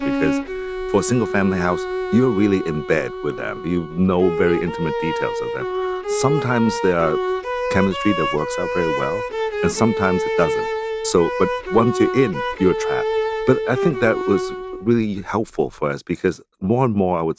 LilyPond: \new Staff \with { instrumentName = "violin" } { \time 4/4 \tempo 4 = 129 cis'4 fis'2.~ | fis'1~ | fis'4 gis'4 ais'2 | fis'4 gis'4 ais'4 fis'4 |
b'4 cis''4 b'2 | a'8 gis'8 a'2. | b'4 fis'4. b'8 a'4~ | a'4. g'8 fis'2 | }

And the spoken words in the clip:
because for a single family house, you're really in bed with them. You know very intimate details of them. Sometimes there are chemistry that works out very well, and sometimes it doesn't. So, but once you're in, you're trapped. But I think that was really helpful for us because more and more, I would